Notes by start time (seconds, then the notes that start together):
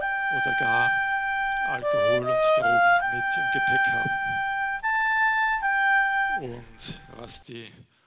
0.00 G5
1.81 D5
2.23 D#5
2.61 F5
3.00 G5
4.82 A5
5.61 G5